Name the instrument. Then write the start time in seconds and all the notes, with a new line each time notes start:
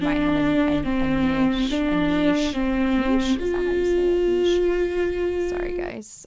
viola
0.00 D4
0.83 C4
1.70 D4
2.53 C4
3.38 F4